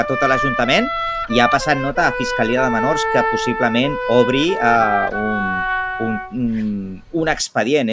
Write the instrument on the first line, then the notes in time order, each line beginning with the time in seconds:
oboe
0.00 D5
0.63 E5
1.29 D5
1.59 C5
1.94 B4
2.55 A4
3.82 B4
4.47 A4
4.78 G4
5.10 F#4